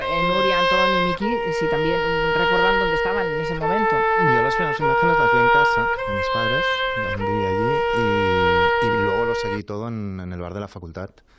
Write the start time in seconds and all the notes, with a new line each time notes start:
0.00 C5
1.20 A#4
3.61 A4
4.79 A#4
5.97 C5
7.18 A#4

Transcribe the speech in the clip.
eh, Nuria, Antón y Miki, si también mm, recuerdan dónde estaban en ese momento. Yo las primeras imágenes las vi en casa de mis padres, y aún vivía allí, y, y luego lo seguí todo en, en el bar de la facultad.